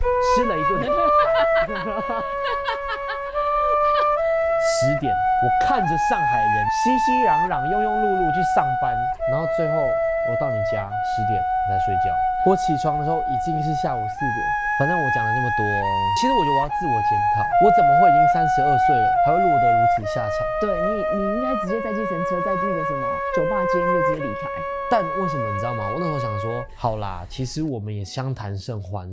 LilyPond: \new Staff \with { instrumentName = "flute" } { \time 4/4 \tempo 4 = 72 b'8 cis''8 d''8 e''8 cis''2 | d''4 e''4 fis''4 gis''4 | a''4 fis''2 e''4~ | e''4 fis''2.~ |
fis''4 gis''2 ais''4 | gis''4 f''4 fis''4 f''4 | dis''2 cis''2 | c''4 cis''2. | }